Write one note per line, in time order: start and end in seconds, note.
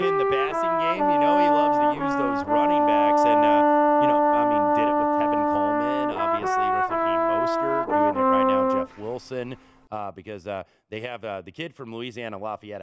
0.00 0.49 G4
0.50 0.97 E4
0.97 1.95 D4
1.98 2.46 C#4
2.46 6.15 D4
6.17 6.42 E4
6.42 6.89 F#4
6.89 7.88 E4
7.90 8.13 D4
8.13 8.87 C4